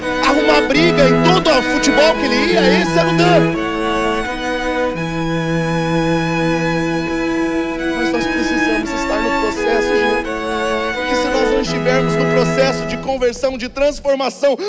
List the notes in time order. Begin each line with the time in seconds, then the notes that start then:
0.00 B3 D#4 B4 F#5
0.35 A4
0.71 E3 B3 G#4 E5
1.41 B3 D#4 B4 F#5
1.80 A3
2.14 G#3 E4 G#5
2.47 F#3 A4
2.84 E3 B4
3.19 G#4
3.53 A3 C#5 F#5
4.25 B3 D#4 B4
4.94 E3 E4 G#5
7.09 E4
7.78 F#5
8.13 D#4 G#5
8.83 C#4 C#5 A5
9.54 B3 G#4 G#5
10.24 A3 C#5 F#5
10.94 B3 D#4 B4
11.32 A4
11.64 E3 B3 G#4 E5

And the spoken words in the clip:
arrumar briga em todo o futebol que ele ia. Esse era o Dan. Mas nós precisamos estar no processo, Jean. Porque se nós não estivermos no processo de conversão, de transformação,